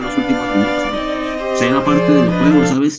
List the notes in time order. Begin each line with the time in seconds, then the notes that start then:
0.00 B3 D4 D5 F5
0.91 C4 D#4 D#5
1.37 G4 C5
1.83 F3 G#4 D5
2.29 D4 B4 D#5
2.51 A4 F5